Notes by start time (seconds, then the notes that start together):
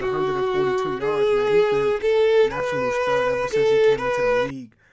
0.00 F#4
1.00 G#4
2.01 A4
2.50 B4
3.51 A4
3.98 B4